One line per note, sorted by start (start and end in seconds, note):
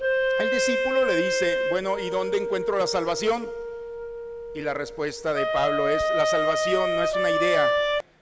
0.00 1.78 C5
1.78 5.33 A#4
5.33 7.12 D#5
7.12 8.00 D5